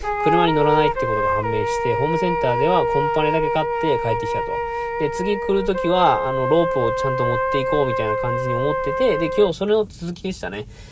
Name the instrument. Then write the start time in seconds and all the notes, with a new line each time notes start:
flute
0.02 G#4
0.46 A#4
0.95 C5
1.42 A#4
5.73 C5